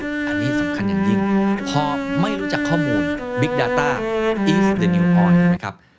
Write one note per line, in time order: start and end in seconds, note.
0.00 0.78 D4
0.78 1.58 G3
1.59 2.39 C#4
2.39 3.18 D4
3.18 3.96 B3
3.96 4.36 A3
4.36 4.76 G3
4.77 5.57 F3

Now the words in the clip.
อันนี้สำคัญอย่างยิ่งพอไม่รู้จักข้อมูล Big Data is the new oil ถูกไหมครับ